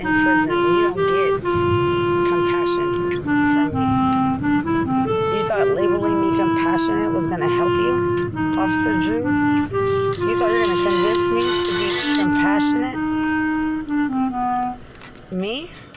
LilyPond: \new Staff \with { instrumentName = "clarinet" } { \time 4/4 \tempo 4 = 130 dis'4 f'4 g'4 f'4~ | f'2. d'4 | c'4. d'8 e'8 c'8 a'4 | g'8 f'8 e'2. |
f'2 dis'2 | d'4 g'4 f'2~ | f'2 d'2 | dis'2 d'8 c'8 b4 | }